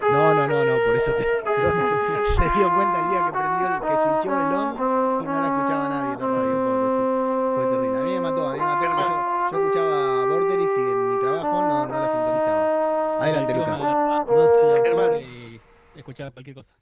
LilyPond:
\new Staff \with { instrumentName = "trombone" } { \time 4/4 \tempo 4 = 126 gis'4 ais'2 gis'4~ | gis'4 f'2 fis'4 | dis'4 cis'4 c'4 cis'4~ | cis'4 c'2.~ |
c'2 f'2 | g'1 | d'4 dis'2.~ | dis'4 d'4 ais2 | }